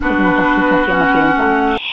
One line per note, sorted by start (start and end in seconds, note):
0.00 1.35 B3
0.00 0.88 D4
0.00 1.78 F#4
0.00 0.90 B4
0.89 1.78 C#4
0.89 1.78 F#5
1.36 1.78 A3